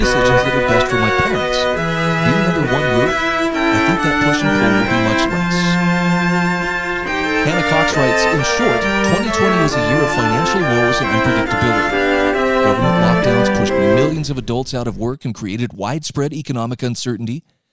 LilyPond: <<
  \new Staff \with { instrumentName = "violin" } { \time 4/4 \tempo 4 = 136 dis''4. e''8 fis''4 dis''4 | e''2 dis''4 e''4 | g''4 fis''4 g''2 | a''1 |
g''4 f''4 a''4 g''8 f''8 | g''8 ais''8 e''4 a''2 | g''2 f''2 | e''4 d''2 c''4 | }
  \new Staff \with { instrumentName = "trumpet" } { \time 4/4 fis'4 b'4 cis''4 b'4~ | b'1 | a'2 ais'4 c''4~ | c''1~ |
c''4 d''4 dis''4 d''4~ | d''4 cis''4 d''4 a'4 | d''4 c''8 ais'8 a'4 g'4~ | g'4 a'4 g'2 | }
  \new Staff \with { instrumentName = "cello" } { \time 4/4 b4 fis'2. | gis'2 fis'4 e'4~ | e'4 d'2 e'4 | f'1 |
g'8 a'8 ais'4 a'4 ais'4~ | ais'4 a'8 g'8 f'2~ | f'4 e'4 f'4 d'4 | c'4. b16 a16 b4 e'4 | }
  \new Staff \with { instrumentName = "cello" } { \time 4/4 b,4 b4 ais4 b4 | e2 b4 e'4 | cis'4 d'4 g4 c'4 | f2. f'4 |
dis'4 d'4 c'4 ais8 a8 | g4 a4 d4 d'8 c'8 | ais4 c'4 d'4 b4 | c'4 f4 g4 c4 | }
>>